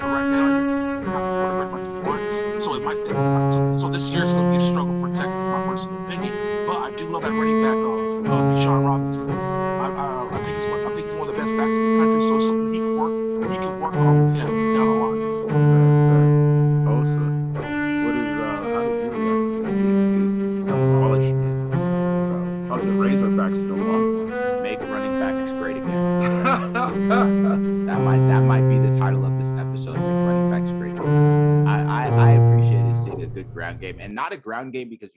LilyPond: \new Staff \with { instrumentName = "double bass" } { \time 4/4 \tempo 4 = 58 cis'4 fis4 gis4 cis4 | f4 fis4 gis4 a4 | cis4 fis4 gis4 a4~ | a4 fis8 d8 a4 d4~ |
d4 d'4 ais8 a8 g4 | c4 f4 g4 a8 b8 | c'4 f4 g4 c4~ | c4 f4 d4 ais,4 | }